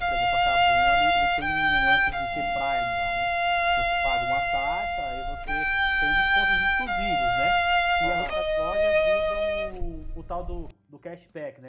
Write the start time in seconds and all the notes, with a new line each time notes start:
0.00 F5
1.41 G5
2.12 F5
5.46 G5
6.86 F5
8.29 D#5